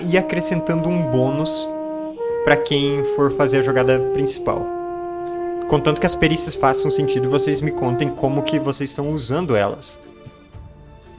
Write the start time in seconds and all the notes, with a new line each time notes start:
0.00 D#4
2.16 A#4
2.69 G#4
3.25 G4
4.34 F4
6.54 G4
7.62 F4
8.16 D#4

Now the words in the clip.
ir acrescentando um bônus para quem for fazer a jogada principal. Contanto que as perícias façam sentido, vocês me contem como que vocês estão usando elas.